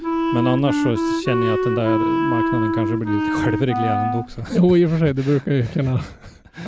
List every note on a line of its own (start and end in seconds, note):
0.00 0.61 E4
0.62 0.91 D4
0.91 1.22 E4
1.22 1.81 F#4
1.81 3.01 E4
3.01 3.62 D#4
3.65 4.26 B3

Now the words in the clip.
Men annars så känner jag att den där marknaden kanske blir lite självreglerande också. Jo, i och för sig, det brukar ju kunna